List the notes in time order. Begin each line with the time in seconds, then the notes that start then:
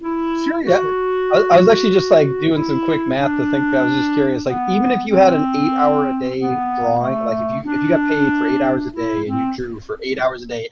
0.00 E4
0.63 F#4
2.51 E4
3.18 D4
4.45 B3
5.07 C4
6.38 B3
6.98 A3
7.63 D4
8.93 E4
9.24 C4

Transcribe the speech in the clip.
Seriously. I, I was actually just like doing some quick math to think. I was just curious. Like, even if you had an eight-hour a day drawing, like if you if you got paid for eight hours a day and you drew for eight hours a day